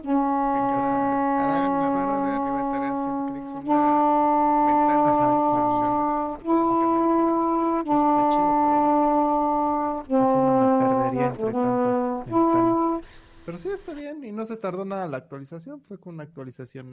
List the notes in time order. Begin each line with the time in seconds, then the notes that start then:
0.00 C#4
3.63 D4
6.41 E4
7.83 D4
10.06 C4
11.13 B3
11.35 A3
11.50 B3
12.27 E4